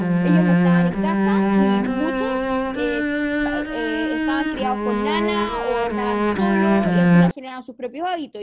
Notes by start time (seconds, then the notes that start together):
0.00 F3
0.93 G3
1.86 C4
2.74 D4
3.65 D#4
4.58 G#3
5.48 A#3
5.90 G#3
6.37 G3
6.84 F3